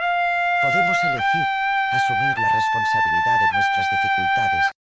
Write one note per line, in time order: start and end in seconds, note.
0.00 1.18 F5
1.18 2.35 G5
2.36 3.52 A5
3.52 4.70 G5